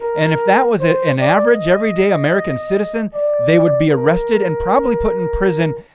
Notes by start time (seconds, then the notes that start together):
0.00 A#4
0.79 C5
1.19 D5
1.52 D#5
3.12 D5
3.89 A#4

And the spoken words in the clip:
And if that was a, an average, everyday American citizen, they would be arrested and probably put in prison.